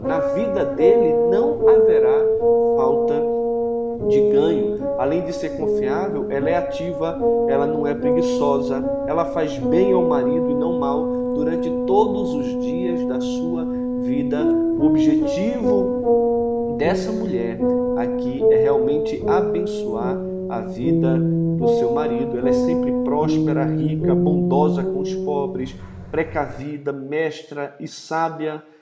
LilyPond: \new Staff \with { instrumentName = "tuba" } { \time 4/4 \tempo 4 = 75 cis'4 ais4 a4 ais4~ | ais4 gis4 cis'4 gis4 | cis'4 ais4 b4 cis'4 | b1~ |
b2 e'8 dis'8 cis'8 b8 | ais4 fis4 b4 a4 | gis4 fis4 e4 ais4 | b4 dis4 f4 fis4 | }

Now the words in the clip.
Na vida dele não haverá falta de ganho. Além de ser confiável, ela é ativa, ela não é preguiçosa, ela faz bem ao marido e não mal durante todos os dias da sua vida. O objetivo dessa mulher aqui é realmente abençoar a vida do seu marido. Ela é sempre próspera, rica, bondosa com os pobres, precavida, mestra e sábia,